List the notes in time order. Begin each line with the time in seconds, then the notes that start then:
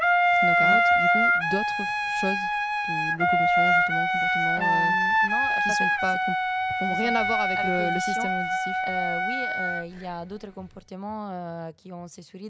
0.00 F5
1.40 G#5
3.19 F5
3.89 F#5
4.60 A5
5.29 G#5
5.98 F#5